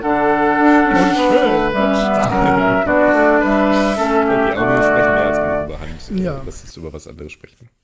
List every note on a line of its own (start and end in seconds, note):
0.00 0.58 D3
0.00 1.72 D4
0.00 1.15 A4
0.00 1.70 F#5
0.58 0.85 D4
0.85 1.13 C#4
1.15 1.43 B3
1.15 2.28 B4
1.43 1.71 A3
1.72 2.29 G3
1.72 2.00 C#4
1.72 2.28 E5
2.00 2.28 B3
2.28 2.85 F#3
2.28 2.83 C#4
2.28 2.85 A#4
2.28 2.57 F#5
2.58 2.86 E5
2.83 3.12 B3
2.83 3.95 D4
2.83 3.39 F#4
2.83 3.43 D5
3.12 3.40 A3
3.39 3.98 G3
3.39 3.96 B4
3.39 4.57 E5
3.95 4.52 A3
3.95 4.52 C#4
3.95 4.24 A4
4.27 4.55 G4
4.52 5.65 D3
4.52 5.69 A3
4.52 5.68 F#4
4.52 5.71 D5